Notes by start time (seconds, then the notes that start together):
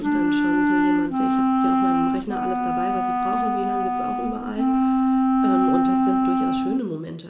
0.00 D4
1.09 C4
2.27 B3
4.54 C4